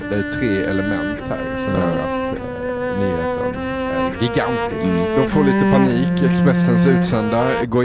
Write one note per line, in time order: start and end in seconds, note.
0.00 1.18 D4
1.19 2.36 C4
2.37 3.54 B3
3.54 4.13 C4
4.14 4.71 A#3
4.71 5.29 A3
5.30 5.89 G3
5.91 7.09 F3
7.09 7.65 A#3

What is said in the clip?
Det är tre element här som Ja. gör att eh, nyheten är gigantisk. Mm. De får lite panik. Expressens utsända går